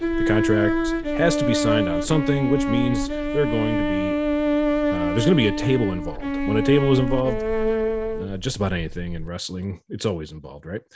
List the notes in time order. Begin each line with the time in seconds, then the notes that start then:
0.00 E4
1.03 D4
2.08 C#4
3.08 D4
6.20 C#4
7.23 A3